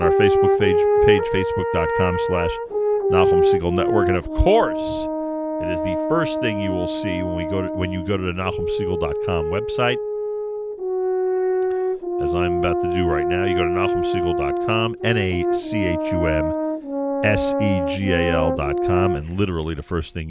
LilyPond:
\new Staff \with { instrumentName = "horn" } { \time 4/4 \tempo 4 = 100 g'4 gis'4 ais'2~ | ais'8 gis'8 g'4 f'4 dis'4~ | dis'1~ | dis'2 gis'2~ |
gis'2 fis'2 | f'1~ | f'4 fis'8 f'8 dis'2 | cis'2 c'4 f'4 | }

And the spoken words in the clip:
our Facebook page, page facebook.com slash Nachum Segal Network. And of course, it is the first thing you will see when we go to when you go to the NachumSegal.com website. As I'm about to do right now, you go to NachumSegal.com, N A C H U M S E G A L.com, and literally the first thing